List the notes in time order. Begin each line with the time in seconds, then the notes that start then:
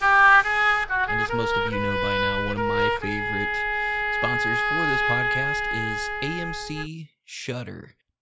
0.00 G4
0.43 G#4
0.89 F#4
1.07 G#4
1.29 A#4
1.71 B4
2.56 A#4
3.01 G#4